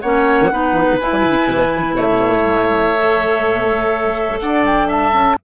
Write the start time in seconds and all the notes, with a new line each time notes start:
0.00 A#3 C#4 C#5 F#5
0.51 B3 D#4 B4
0.98 E4 G#5
1.49 E3
1.95 A3 C#5 E5
2.97 A4
4.40 D4 D5 F#5
4.65 G5
4.87 E5 A5
5.12 C#4